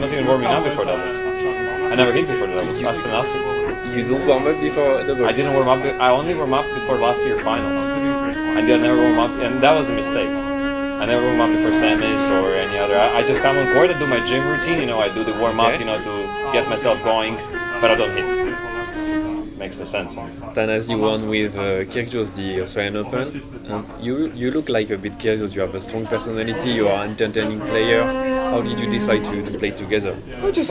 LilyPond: \new Staff \with { instrumentName = "cello" } { \time 4/4 \tempo 4 = 65 gis'4 fis'2 gis'4 | fis'2. gis'4 | cis'4 dis'4 cis'2 | dis'4 cis'8 gis'4 fis'8 f'4 |
gis'2. f'8 fis'8 | f'8 dis'8 cis'2.~ | cis'1~ | cis'2 c'4 gis4 | }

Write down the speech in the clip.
not even warming up before doubles. I never hit before doubles. Hasta nothing. You don't warm up before doubles? I didn't warm up. I only warm up before last year finals. And I did never warm up, and that was a mistake. I never warm up before semis or any other. I, I just come on court. I do my gym routine. You know, I do the warm up. Okay. You know, to get myself going, but I don't hit. It's, it's, makes no sense. Thanasi won with uh, Kyrgios the Australian Open. And you you look like a bit Kyrgios. You have a strong personality. You are an entertaining player. How did you decide to, to play together? We just